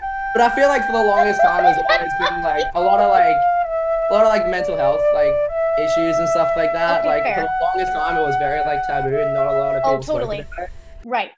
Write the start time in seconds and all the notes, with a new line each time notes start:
0.00 G5
2.74 F5
3.63 E5
4.57 D5
5.47 E5
7.28 F#5
9.10 E5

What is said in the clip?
But I feel like for the longest time there's always been like a lot of like a lot of like mental health like issues and stuff like that. Okay, like fair. for the longest time it was very like taboo and not a lot of people Oh, totally. Right.